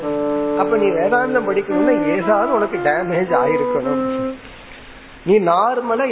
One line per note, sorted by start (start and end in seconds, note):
0.00 1.62 D3
1.68 2.19 D4
2.19 2.70 E4
2.70 3.24 F4
3.27 3.81 B3
3.82 4.36 C4